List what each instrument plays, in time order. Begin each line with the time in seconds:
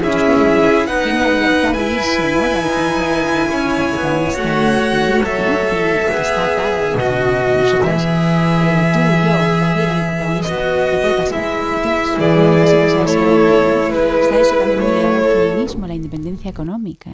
0.00 double bass C#4, cello E4, violin G#4 E5
0.86 double bass B3, cello D#4, violin B4 F#5
1.73 cello E4, double bass E4, violin G#5
2.61 double bass D#4
3.49 double bass C#4, violin C#5
3.95 double bass B3
4.33 double bass A3, cello F#4, violin F#5
5.20 double bass F#3, cello A4, violin E5
6.08 double bass B3, cello G#4, violin B4
6.94 double bass B2, cello F#4, violin D#5
7.83 double bass E3, cello G#4, violin E5
10.42 double bass B3, cello F#4, violin D#5
11.29 double bass G#3, cello E4, violin E5
12.17 double bass E3, violin G#4 D5
13.05 double bass A3, violin A4 C#5
13.88 double bass G#3, violin B4
14.80 double bass A3, violin C#5
15.22 violin A4